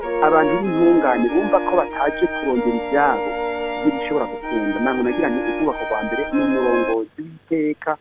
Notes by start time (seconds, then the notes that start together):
0.00 A#3 F4 A#4 C#5
0.61 C4 D#4 G#4 G#5
1.26 D4 F4 A#4
1.89 D#4 G5
2.51 A#3 D4 F5
4.41 D#4 G5
5.04 D4 F4 G#5
5.67 D#4 G5
6.29 C4 C5 G#5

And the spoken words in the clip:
abantu b'intungane bumva ko bataje kurondera ibyabo ntibishobora gukunda. Naho nagira nti ubwubako bwa mbere ni umurongozi w'iteka